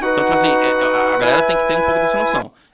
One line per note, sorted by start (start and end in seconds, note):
0.00 1.20 D#4
0.00 1.21 F#4
0.00 2.42 B4
0.00 1.22 F#5
1.22 2.42 E4
1.22 2.42 G#5